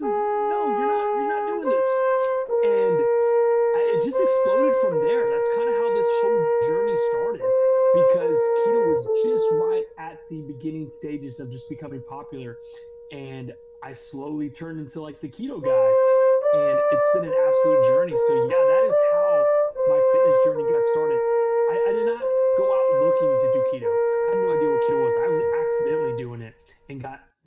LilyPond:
\new Staff \with { instrumentName = "horn" } { \time 4/4 \tempo 4 = 73 gis'2 c''4 ais'4~ | ais'4 c''4 ais'2~ | ais'4 c''4 ais'4 a'4 | ais'1~ |
ais'2. c''4 | d''4 c''4 ais'8 c''8 d''4 | c''4 ais'2 c''4~ | c''4 ais'2. | }